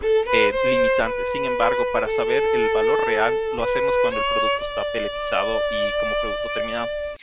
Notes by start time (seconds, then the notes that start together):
0.02 A4
0.26 B4
0.51 C5
1.03 B4
2.05 A4
3.60 B4
4.11 C#5
4.59 D5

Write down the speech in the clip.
eh, limitante. Sin embargo, para saber el valor real, lo hacemos cuando el producto está peletizado y como producto terminado.